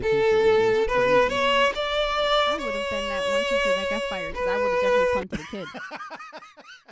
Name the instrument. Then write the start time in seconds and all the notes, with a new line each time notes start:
violin
0.02 A4
0.87 B4
1.29 C#5
1.74 D5
2.58 C#5
4.34 B4